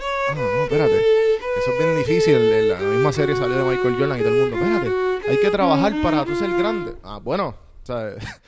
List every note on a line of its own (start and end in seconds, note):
0.00 0.35 C#5
0.36 0.69 B4
0.69 1.39 A4
1.40 2.06 B4
2.06 2.76 A4
2.78 3.13 G4
3.15 4.17 F#4
4.17 4.52 G#4
4.53 4.85 F4
4.85 5.20 F#4
5.22 5.57 G#4
5.59 5.90 C#4
5.90 6.25 D#4
6.25 6.95 F4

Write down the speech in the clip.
ah, no, espérate, que eso es bien difícil. En la, misma serie salió de Michael Jordan y todo el mundo, espérate, hay que trabajar para tú ser grande. Ah, bueno, ¿sabes?